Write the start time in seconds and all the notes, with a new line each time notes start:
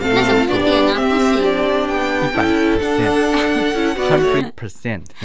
0.00 A3 C4 A4 F5
0.47 B3 D4 G4 D5
0.94 C4 E5
1.39 D4 D5
1.87 B3 G5
2.32 C#4 E4 A4
2.78 D4 F#5
3.73 C#4 E4
3.95 B3 F#4 D5
4.21 A3 C#5